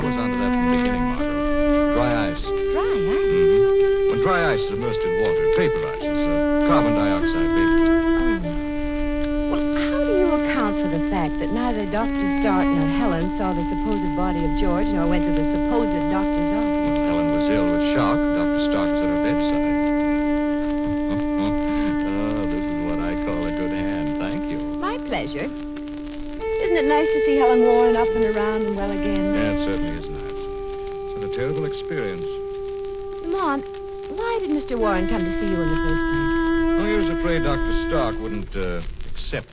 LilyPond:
\new Staff \with { instrumentName = "viola" } { \time 4/4 \tempo 4 = 50 b4 d'4 g'2 | a'4 d'4 e'4 d'4~ | d'2 cis'4 d'4~ | d'1~ |
d'1~ | d'2 a'2 | d'4 g'2.~ | g'4 e'2. | }